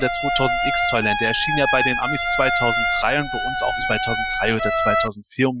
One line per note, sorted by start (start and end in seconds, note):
0.00 1.01 F5
1.01 2.02 G#5
2.02 3.04 F5
3.04 4.57 F#5
4.58 5.08 E5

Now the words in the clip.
der 2000X Toyland. Der erschien ja bei den Amis 2003 und bei uns auch 2003 oder 2004 um